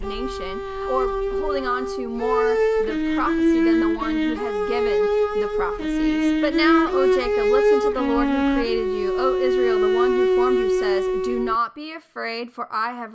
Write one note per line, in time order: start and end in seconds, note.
0.03 2.19 G4
2.19 2.88 A4
2.88 3.24 D#4
3.25 3.98 E4
4.00 4.35 D#4
4.35 5.79 G#4
5.79 6.51 D#4
6.51 6.87 E4
6.88 7.20 F#4
7.20 7.93 G#4
7.97 8.65 C#4
8.65 11.54 F#4